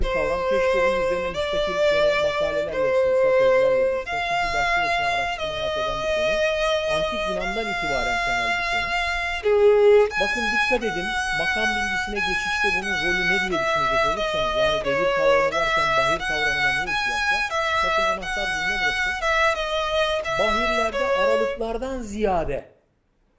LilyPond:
\new Staff \with { instrumentName = "violin" } { \time 4/4 \tempo 4 = 89 c''2 d''2 | c''2 f''2 | dis''2. f''4~ | f''2 gis'4 gis''4 |
fis''2 gis''4 fis''4 | e''4 dis''4 cis''4 e''4 | fis''4 gis''4 e''4 fis''4~ | fis''8 e''8 dis''4 e''4 cis''4 | }